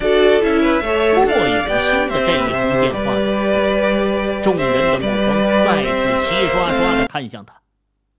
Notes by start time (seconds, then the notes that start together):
0.00 D4 F#4 A4 D5
0.41 C#4 E4 E5
0.62 B4
0.81 A3 A4 C#5
1.24 D4 D5 F5
1.64 B3 G4 G5
2.08 C4 C5 E5
2.38 B4
2.48 C3 C5
2.92 G3 B4 D5
4.56 C4 C5 E5
5.01 G3 B4 D5
5.81 C4 C5 E5
6.23 A#3
6.66 A3 C4 F5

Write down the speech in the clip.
莫永兴的这一通电话打出去，众人的目光再次齐刷刷的看向他。